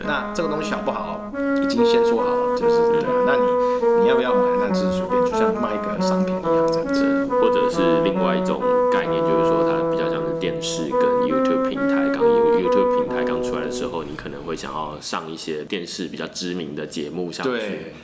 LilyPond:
\new Staff \with { instrumentName = "bassoon" } { \time 4/4 \tempo 4 = 138 gis2. cis'4 | ais4 b4 ais4 b4~ | b8. ais4 b4 fis4 b16~ | b16 a8 gis4 fis4 e4 cis'16~ |
cis'8. b4 e4 fis4 b16~ | b8. e2.~ e16~ | e4 b4 c'4 cis'4 | ais4 b4 b,2 | }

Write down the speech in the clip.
那这个东西好不好？已经先说好了，就是对啊。那你你要不要买？那只是随便，就像卖一个商品一样这样子。或者是另外一种概念，就是说它比较像是电视跟 YouTube 平台。刚 You YouTube 平台刚出来的时候，你可能会想要上一些电视比较知名的节目上去。